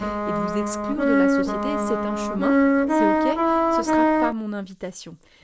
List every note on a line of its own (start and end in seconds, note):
0.00 0.95 G#3
0.96 1.44 C#4
1.46 2.38 G#3
2.38 2.86 C#4
2.88 3.35 D#4
3.35 3.83 E4
3.86 4.32 D#4